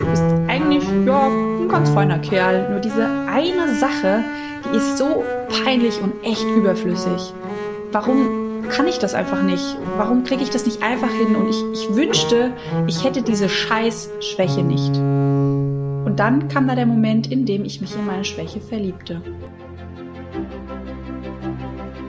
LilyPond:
\new Staff \with { instrumentName = "double bass" } { \time 4/4 \tempo 4 = 104 e4 fis8 g8 a4 d4 | b4 cis'4 d'2 | cis'4 b8 a8 gis4 a4 | fis4 gis4 a4 b4 |
cis'4 fis4 gis4 a4~ | a4 dis4 e8 fis8 gis4~ | gis4 cis2.~ | cis2. gis4 | }